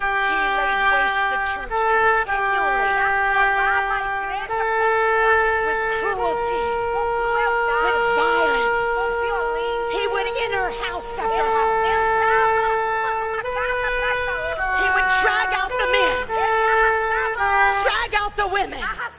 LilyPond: \new Staff \with { instrumentName = "oboe" } { \time 4/4 \tempo 4 = 107 g'2. a'4 | g'1 | a'2. ais'4~ | ais'1~ |
ais'1 | a'1 | b'2 fis'2 | b'4 a'2 g'4 | }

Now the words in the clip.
He laid waste the church continually e assolava a igreja continuamente. with cruelty, com crueldade. with violence. com violência. He would enter house after Ele house. entrava uma numa casa atrás da outra. He would drag out the men, Ele arrastava drag out the women,